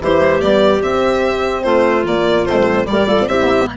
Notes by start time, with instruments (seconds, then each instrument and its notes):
0.00 bassoon E3, horn E4, clarinet G4, violin C5
0.40 bassoon G3, horn B3, violin D5
0.82 bassoon C4, horn C4, violin E5
1.62 bassoon A3, clarinet F4, violin C5
2.02 horn A#3, bassoon A#3, violin D5
2.45 bassoon A3, horn C4, violin C5
2.84 bassoon G3, horn G4, violin D5
2.91 clarinet A#4
3.06 horn F4, clarinet A4
3.27 bassoon C4, horn E4, clarinet G4, violin E5